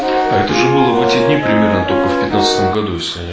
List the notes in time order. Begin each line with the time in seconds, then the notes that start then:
0.00 D#4 F#4 C5 F#5
0.23 A#4
0.46 F4 G#4 G#5
0.91 A#3 C#5 F#5
1.16 G#5
1.39 C4 D#4 D#5
1.82 C#4 F4 C#5
2.06 B4
2.29 D#4 F#4 A#4 F#5